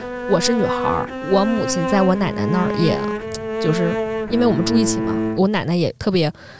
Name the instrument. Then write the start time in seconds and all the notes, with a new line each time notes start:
cello
0.00 B3
1.09 C4
2.13 G#3
3.20 A3
4.30 A2